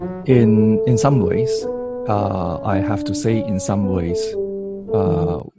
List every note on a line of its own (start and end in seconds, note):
0.00 0.26 F#3
0.29 0.54 G#3
0.54 1.08 A3
1.09 1.33 G#3
1.33 1.60 A3
1.61 2.15 B3
2.17 2.69 C#4
2.69 3.23 D4
3.29 3.82 C#4
3.82 4.07 B3
4.07 4.32 A3
4.32 4.86 G3
4.87 5.40 A3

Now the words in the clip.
in in some ways, uh, I have to say in some ways. Uh, mm.